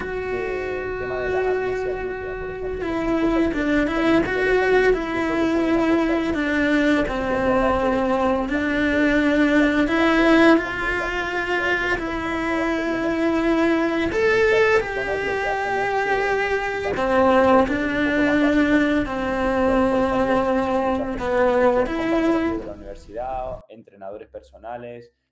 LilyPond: \new Staff \with { instrumentName = "cello" } { \time 4/4 \tempo 4 = 85 fis'1 | e'4 d'8 e'8 fis'4 e'4~ | e'4 d'4 c'2 | d'2 e'4 f'4~ |
f'4 e'2. | a'4 g'2. | c'4 d'2 c'4~ | c'2 b4 e'4 | }